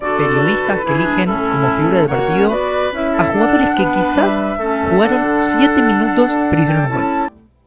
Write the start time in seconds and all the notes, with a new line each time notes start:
0.00 D3 F#4 A4 D5
0.42 B4
0.83 E3 E4 G#4
1.03 D4
1.25 A2 C#4 E4 A4
2.07 A#3 F#4 C#5 F#5
2.30 C#4
2.48 B3 F#4 B4 D5
2.91 C#4 E4 E5
3.12 A4
3.32 D4 F#5
3.76 B3 B4
4.14 G3 E5
4.57 A3 C#4 A4
5.00 D3 D4 F#5
6.26 D4
6.67 G5
6.87 C#4 E4 A5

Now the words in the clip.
periodistas que eligen como figura del partido a jugadores que quizás jugaron 7 minutos pero hicieron un gol.